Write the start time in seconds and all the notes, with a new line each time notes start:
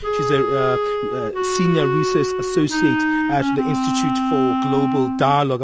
0.02 G#4
1.32 F#4
2.68 D#4
3.36 C#4
3.56 C4